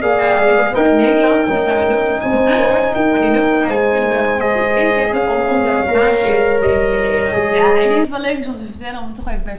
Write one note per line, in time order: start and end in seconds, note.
0.00 0.36 A#3
0.00 0.74 G#4
0.00 0.73 D5
0.00 0.74 F5
0.36 0.73 G#3
0.74 1.48 D#4
0.74 1.47 A#4
0.74 1.46 D#5
0.74 2.20 G5
1.46 2.21 C#4
1.46 4.39 D#4
1.46 2.19 A#4
2.20 2.57 C4
2.20 2.94 C5
2.20 2.93 G#5
2.57 2.93 C#4
2.94 3.68 D#4
2.94 3.66 A#4
2.94 3.67 G5
3.66 5.12 G#3
3.66 5.12 C5
3.66 4.40 G#5
4.39 5.86 G#4
4.39 5.13 D#5
5.12 5.48 C#4
5.12 8.05 C#5
5.12 6.60 F5
5.48 5.85 C4
5.86 6.23 A#3
5.86 7.32 A#4
6.25 6.60 G#3
6.60 7.34 G3
6.60 8.05 D#5
7.32 8.05 G#3
7.32 8.05 G#4